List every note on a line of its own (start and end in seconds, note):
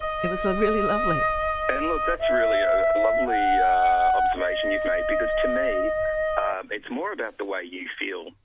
0.00 2.17 D#5
2.19 3.25 E5
3.25 4.34 F#5
4.36 6.54 D#5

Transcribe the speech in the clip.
it was really lovely. And look, that's really a, lovely uh, observation you've made because to me, um, it's more about the way you feel.